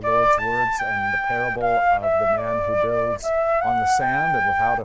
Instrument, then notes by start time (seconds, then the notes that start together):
flute
0.03 D5
0.38 A5
0.78 G5
1.59 F5
2.01 E5
2.37 D5
3.22 E5
3.61 F#5
4.00 G5